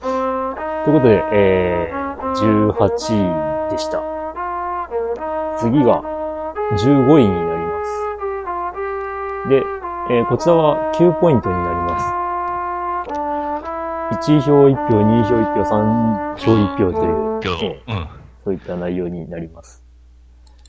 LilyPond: \new Staff \with { instrumentName = "trombone" } { \time 4/4 \tempo 4 = 110 c'4 dis'2~ dis'8 cis'8 | c'4 ais8 dis'2~ dis'8 | f'4 ais8 dis'4 d'8 dis'4 | gis'2. g'8 f'8 |
g'2 f'4 dis'4~ | dis'4 f'2. | d'4 e'2 d'4~ | d'2 cis'4 a4 | }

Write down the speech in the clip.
ということで、えー、18位でした。次が 15位になります。で、えーこちらは9ポイントになります。1票1票、2票1票、3票1票という、うん。そういった内容になります。